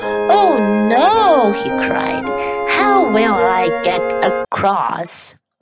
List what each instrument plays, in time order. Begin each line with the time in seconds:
0.00 tuba G#3, trombone D#4, horn C5, trumpet G#5
1.11 tuba A#3, trombone C#4, horn A#4, trumpet G5
1.69 tuba C4, trombone D#4
2.22 tuba C#4, trombone F4, horn G#4, trumpet F5
2.77 tuba C4
3.33 tuba A#3, trombone A#4, horn C#5
3.91 trombone G#4, horn C5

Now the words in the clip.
Oh no! He cried. How will I get across?